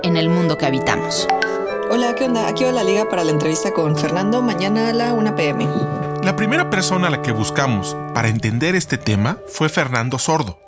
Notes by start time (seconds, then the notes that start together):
0.00 G#3 E4 B4 E5
0.56 E3 D4 G#4
1.11 F#3 C#4 A4
1.68 G#3 E4 B4 D5
2.22 E3 G#4 C#5
2.78 A3 A4
3.87 D3 D5
3.94 F#4